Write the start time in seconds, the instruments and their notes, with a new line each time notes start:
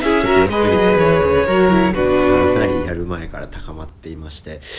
0.00 cello C#4, viola E4, violin G#4 E5
0.23 viola F#4, violin A#4
0.48 cello G#3, viola G#4, violin B4 D#5
0.73 cello F#3
0.97 cello E3, violin C#5
1.23 cello C#3
1.45 cello F#3, viola F#4, violin A#4
1.70 viola E4
1.93 cello B2, viola D4, violin F#4 B4